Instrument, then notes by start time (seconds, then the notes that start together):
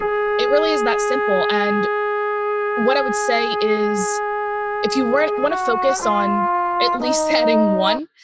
trombone
0.00 G#4
5.50 F#4
6.01 F4
7.00 D#4